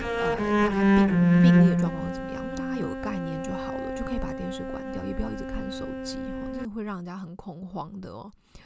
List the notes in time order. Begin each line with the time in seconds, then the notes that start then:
0.00 A#3
0.37 G#3
0.70 G3
1.11 F3
1.84 C4